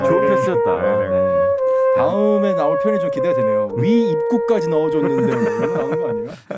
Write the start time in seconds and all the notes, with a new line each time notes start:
0.00 C5
0.51 A#4
0.80 C5
1.06 C#5
1.57 C5
2.10 C#5
3.15 C5
3.69 A#4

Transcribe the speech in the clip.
아, 좋은 예. 패스였다. 네, 네. 네. 다음에 나올 편이 좀 기대가 되네요. 위 입구까지 넣어줬는데 뭐 이런 거 나오는 거 아니에요?